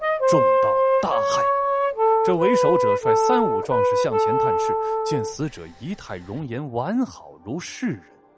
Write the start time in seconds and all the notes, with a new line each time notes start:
0.00 D#5
0.19 C5
1.09 C#5
1.93 A4
2.37 B4
3.00 A4
3.67 B4
4.08 A4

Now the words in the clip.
众道大骇。这为首者率三五壮士向前探视，见死者仪态容颜完好如世人，